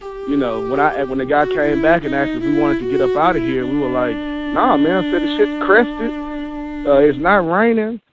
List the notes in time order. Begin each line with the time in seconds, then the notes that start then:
0.01 G4
1.40 F#4
1.61 E4
2.01 D#4
2.41 E4
2.80 F#4
3.21 E4
3.59 D4